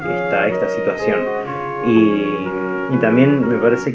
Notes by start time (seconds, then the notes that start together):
0.00 F3 G#4 C#5 F5
0.48 F#3 A#4 D#5
0.87 A#4
0.97 G#3 G#4 C5
1.25 F#4
1.45 C#3 F4 G#4 C#5
1.93 F3 C#4
2.42 F#3 F#4 A#4
2.91 F3 G#4 B4
3.39 F#3 F#4 A#4